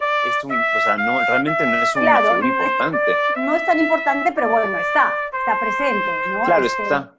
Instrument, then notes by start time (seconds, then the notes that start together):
trumpet
0.00 D5
0.49 E5
0.97 F5
1.46 E5
1.94 D5
2.41 C5
2.92 D5
3.35 E5
4.36 D5
5.32 C5